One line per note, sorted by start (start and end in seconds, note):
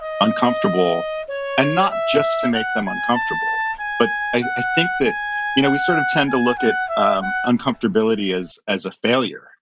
0.00 1.25 D#5
1.28 1.89 C#5
1.89 2.52 E5
2.52 2.83 F#5
2.85 3.13 G#5
3.13 3.76 A5
3.77 4.39 G#5
4.40 5.03 F#5
5.03 5.62 G#5
5.62 6.24 F#5
6.26 6.57 G#5
6.57 6.88 F#5
6.88 7.19 E5
7.20 7.51 F#5